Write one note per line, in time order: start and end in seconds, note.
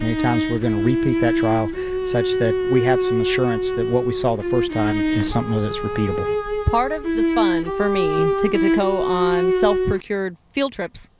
0.00 0.59 D#4
0.62 1.73 E4
1.73 4.38 F#4
4.41 4.70 F4
4.70 5.29 D#4
5.30 7.04 G#4
7.04 7.63 E4
7.65 8.53 G4
8.54 8.78 E4
8.78 9.96 F#4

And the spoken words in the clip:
Many times we're going to repeat that trial such that we have some assurance that what we saw the first time is something that's repeatable. Part of the fun for me to get to go on self procured field trips